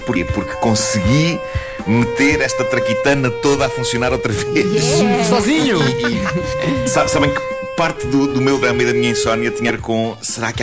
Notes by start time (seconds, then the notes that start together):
0.00 C5
1.84 A#4
2.46 C5
3.08 A#4
4.29 G#4
5.52 A#4
6.12 C5
7.94 G#4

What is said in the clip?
Porquê? Porque consegui meter esta traquitana toda a funcionar outra vez. Sozinho. E sa- sabem que parte do, do meu drama e da minha insónia tinha a ver com será que